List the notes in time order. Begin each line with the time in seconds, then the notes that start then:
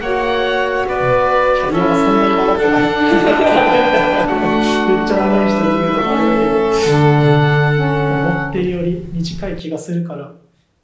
0.00 A#3 F#4 C#5 F#5
0.86 B3 B4 D5
1.70 C#4 E4 A4 E5
2.57 D4 F#5
3.42 B3 B4 G5
4.27 A3 F#4 F#5
5.12 G3 E5
5.18 B4
6.00 A3 C#4 A4
6.81 D3 D4 F#5
7.74 C#4